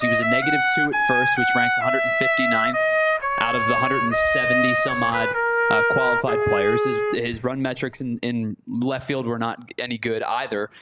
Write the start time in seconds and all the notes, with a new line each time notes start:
0.00 D#5
0.21 E5
0.41 F#5
0.91 G#5
1.36 F#5
1.81 E5
2.73 D#5
3.21 C#5
4.10 D#5
4.88 C#5
5.13 B4
5.34 A#4
6.27 G#4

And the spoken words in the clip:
He was a negative two at first, which ranks 159th out of the 170 some odd uh, qualified players. His his run metrics in, in left field were not any good either.